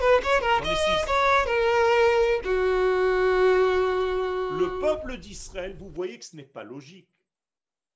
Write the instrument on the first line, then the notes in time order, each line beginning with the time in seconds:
violin
0.00 B4
0.23 C#5
0.41 A#4
0.64 D#5
1.07 C#5
1.46 A#4
2.44 F#4